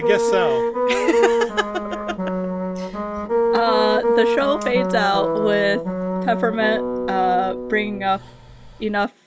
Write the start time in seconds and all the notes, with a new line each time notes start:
0.00 A#3
0.72 B3
1.10 A#3
1.48 G#3
2.17 F#3
2.92 G#3
3.28 A#3
3.64 B3
4.01 A#3
4.41 G#3
4.73 F#3
5.11 E3
5.84 F#3
6.57 B2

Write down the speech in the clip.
guess so. Uh, the show fades out with Peppermint uh, bringing up enough